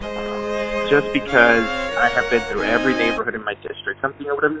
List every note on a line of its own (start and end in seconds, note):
0.00 1.25 G#3
0.00 1.87 G#4
0.00 1.27 C5
0.00 1.27 D#5
1.25 1.57 C#4
1.25 2.55 C#5
1.25 1.91 F5
1.60 1.91 C4
1.87 2.51 A#4
1.87 2.55 F#5
1.93 2.57 A#3
2.53 3.18 C4
2.53 3.16 D#4
2.53 3.18 G#5
2.59 3.18 D#5